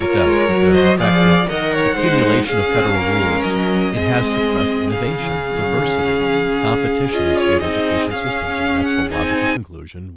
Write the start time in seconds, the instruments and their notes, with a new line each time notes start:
0.00 cello A#3, viola F4, violin A#4 C#5
0.24 cello G#3
0.48 cello F#3, viola F#4
0.72 violin C5 D#5
0.97 cello F3, viola G#4, violin D5 F5
1.47 cello D#3, viola A#4, violin D#5 F#5
1.72 violin C#5
1.95 cello G#3, viola D#4, violin C5
2.45 cello C#4, viola C#4, violin G#4 F5
2.73 cello C4
2.94 cello A#3, violin A#4
3.18 cello G#3
3.42 cello F#3, violin D#5
3.94 cello G#3, viola C4, violin G#4
4.91 cello C#3, viola C#4, violin F5
7.11 cello C#4, viola F4, violin D#5
7.37 violin C#5
7.59 cello C4, viola D#4, violin D#5
8.10 cello C#4, viola C#4, violin F5
8.83 violin F#5
9.10 cello C4, viola D#4, violin G#5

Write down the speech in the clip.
It does. It does. In fact, the accumulation of federal rules it has suppressed innovation, diversity, Mm-hmm. surprising. competition in state education systems. I mean, that's the logical conclusion